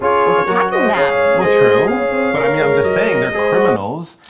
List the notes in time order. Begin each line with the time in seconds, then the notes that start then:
0.00 C#4 F4 G#4 C#5
0.46 F#3 F#4 A#4
0.71 C5 D#5
0.94 C#4 G#4 C#5 F5
1.40 G#3 C5 D#5
1.87 C#4 C#5 F5
2.11 C4
2.35 A#3 A#4
2.59 G#3
2.83 F#3 D#5
3.31 G#3 G#4 C5
3.55 F#4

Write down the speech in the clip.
was attacking them. Well, true, but I mean, I'm just saying they're criminals.